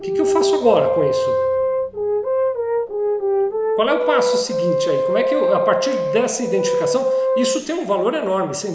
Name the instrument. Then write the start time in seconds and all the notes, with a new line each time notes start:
horn
0.00 G4
0.62 C5
1.93 G#4
2.23 C5
2.55 A#4
2.89 G#4
3.19 G4
3.51 A4
3.84 B4
4.46 C5
6.38 B4
7.00 C5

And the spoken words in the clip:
que, que eu faço agora com isso? Qual é o passo seguinte aí? Como é que eu, a partir dessa identificação, isso tem um valor enorme, sem